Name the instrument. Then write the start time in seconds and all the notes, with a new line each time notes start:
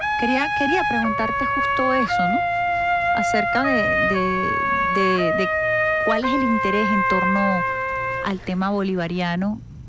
trumpet
0.00 G#5
1.03 C#5
2.08 F5
3.63 D#5
4.14 C#5
5.18 D#5
6.23 C5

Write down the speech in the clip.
Quería, quería preguntarte justo eso, ¿no? Acerca de, de- de- de cuál es el interés en torno al tema bolivariano,